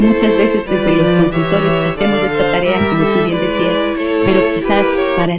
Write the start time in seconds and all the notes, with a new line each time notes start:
0.00 A3 E4 A4 C5
0.65 G3 F4 B4 D5
0.98 F3
1.28 E3 G4 C#5 E5
1.95 D3 A4 D5 F5
2.33 C5
2.64 G3 G4 A#4 E5
2.99 A4
3.29 G#3 E4 B4 D5
3.95 A3 A4 C#5
4.61 A#3 G4 B4
4.96 C#5